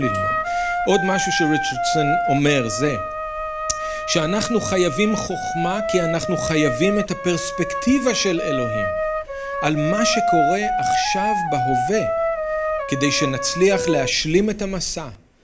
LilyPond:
\new Staff \with { instrumentName = "flute" } { \time 4/4 \tempo 4 = 136 dis''4 f''4 g''2 | f''4. dis''2~ dis''8~ | dis''1 | fis''4 e''4 dis''2 |
cis''2. dis''4~ | dis''4 cis''4 dis''4 f''4 | fis''4 gis''4 fis''4 e''4 | dis''4 cis''2 b'4 | }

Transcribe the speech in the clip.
ללמוד. עוד משהו שריצ'רדסון אומר זה שאנחנו חייבים חוכמה כי אנחנו חייבים את הפרספקטיבה של אלוהים על מה שקורה עכשיו בהווה כדי שנצליח להשלים את המסע